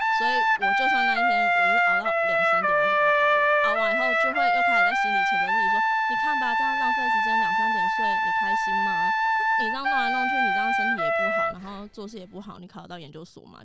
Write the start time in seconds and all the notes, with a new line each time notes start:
0.00 A5
0.61 G5
1.15 F5
2.04 E5
2.62 D5
3.75 E5
4.34 F5
4.91 G5
5.47 A5
9.84 G5
10.97 E5